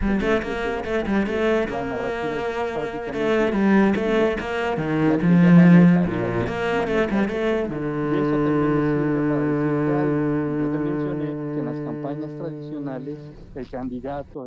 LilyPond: \new Staff \with { instrumentName = "cello" } { \time 4/4 \tempo 4 = 144 g8 a8 ais4 a8 g8 a4 | ais2.~ ais8 a8~ | a8 g4 a4 ais4 dis8~ | dis8 f2 ais,4 ais8~ |
ais8 a8 g8 a4 d4.~ | d1~ | d1~ | d1 | }